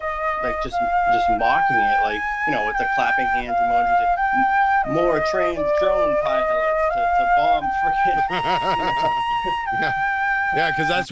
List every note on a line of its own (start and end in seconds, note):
0.00 0.68 D#5
0.71 1.38 F5
1.38 2.07 G5
2.07 2.73 G#5
2.73 3.42 G5
3.47 4.16 F5
4.16 4.83 G5
4.83 5.52 D#5
5.55 6.21 D5
6.21 6.90 D#5
6.90 7.59 F5
7.60 8.28 G5
8.28 9.66 A#5
9.66 11.03 G5